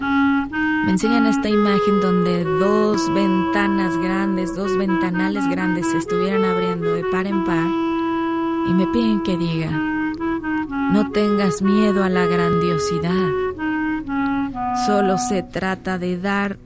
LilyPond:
\new Staff \with { instrumentName = "clarinet" } { \time 4/4 \tempo 4 = 124 cis'4 dis'4 cis'4 gis'4~ | gis'4 fis'4 e'2~ | e'4. fis'8 e'8 dis'8 cis'8 dis'8 | e'8 gis'8 a'4 gis'8 fis'8 e'4~ |
e'1 | dis'4 e'8 dis'8 cis'4 gis'4 | fis'4 gis'2 fis'4 | dis'4 cis'4 b2 | }